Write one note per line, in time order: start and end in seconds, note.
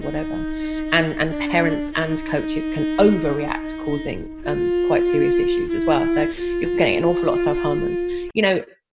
0.00 1.28 D#4
1.29 1.92 D4
1.92 4.44 D#4
4.44 5.69 F4
5.69 6.33 E4
6.37 8.29 F4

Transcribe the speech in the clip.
whatever. And and parents and coaches can overreact, causing um, quite serious issues as well. So you're getting an awful lot of self harmers. You know,